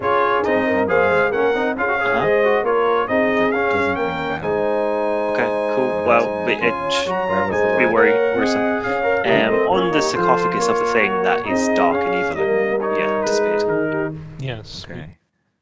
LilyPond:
<<
  \new Staff \with { instrumentName = "trumpet" } { \time 4/4 \tempo 4 = 136 cis''4 dis''4 f''4 fis''4 | f''4 dis''4 cis''4 dis''4 | f''4 g''4 gis''2~ | gis''1 |
ais''4 gis''4 fis''2 | f''4 dis''4 cis''4 c''4 | cis''2 dis''4 f''4 | dis''4 cis''4 b'4 ais'4 | }
  \new Staff \with { instrumentName = "horn" } { \time 4/4 gis'4. ais'8 c''4 ais'4 | gis'8 cis''8 c''4 ais'4 gis'4~ | gis'4 ais'4 c''2~ | c''2. cis''4~ |
cis''4 c''4 cis''4 dis''4 | cis''4 ais'4 f'8 g'8 a'4 | ais'2 gis'2 | ais'2~ ais'8 gis'4 g'8 | }
  \new Staff \with { instrumentName = "trombone" } { \time 4/4 f'4 dis'4 gis'4 cis'8 dis'8 | f'16 fis'16 gis'4 fis'8 f'4 dis'4 | cis'2 dis'2~ | dis'2. f'4 |
fis'8 f'8 dis'4 ais'4 gis'4~ | gis'8 ais'8 ais8 c'8 cis'8 dis'8 f'4~ | f'4 fis'4 dis'4 cis'4 | ais4 dis'2. | }
  \new Staff \with { instrumentName = "tuba" } { \time 4/4 cis'4 c'4 ais8 gis8 ais8 c'8 | cis'4 gis4 ais4 c'4 | cis'4 ais4 gis2~ | gis2. cis'4 |
fis4 gis4 ais4 c'4 | cis'4 g8 a8 ais4 f4 | ais2 c'4 cis'4 | g2 gis4 dis4 | }
>>